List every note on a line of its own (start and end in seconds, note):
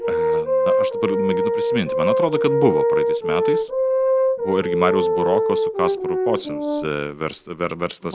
0.00 0.45 A#4
0.45 0.91 C5
0.91 1.83 A#4
1.85 2.28 C5
2.28 3.21 A#4
3.21 3.67 A4
3.69 4.38 C5
4.38 4.61 A#4
4.62 5.74 A4
5.74 5.96 G4
5.96 6.42 F#4
6.44 6.90 D4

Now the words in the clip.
na, aš dabar mėginu prisiminti. Man atrodo, kad buvo praeitais metais. Buvo irgi Marijos Buroko su Kasparu Pocius e, vers, ver, verstas.